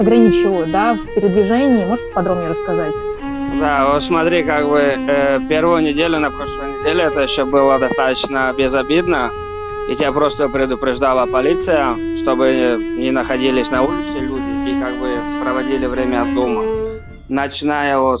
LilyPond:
\new Staff \with { instrumentName = "viola" } { \time 4/4 \tempo 4 = 113 f'4 dis'4 ais'2 | gis'2 cis'4 c'4~ | c'2.~ c'16 gis'8.~ | gis'2~ gis'16 ais'4 gis'8.~ |
gis'1~ | gis'4 fis'4 e'2~ | e'4 d'2 cis'4 | d'2 cis'4 a4 | }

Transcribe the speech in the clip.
ограничивают да, в передвижении. Можешь поподробнее рассказать? Да, вот смотри, как бы э, первую неделю на прошлой неделе это еще было достаточно безобидно. И тебя просто предупреждала полиция, чтобы не находились на улице люди и как бы проводили время от дома начиная вот